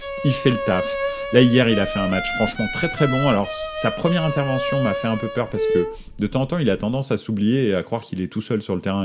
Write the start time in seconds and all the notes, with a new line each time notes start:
0.00 C#5
1.68 D#5
2.11 F5
2.55 F#5
2.96 E5
3.43 D#5
4.03 C#5
5.52 A4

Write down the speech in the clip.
il fait le taf. Là, hier, il a fait un match franchement très très bon. Alors, sa première intervention m'a fait un peu peur parce que de temps en temps, il a tendance à s'oublier et à croire qu'il est tout seul sur le terrain.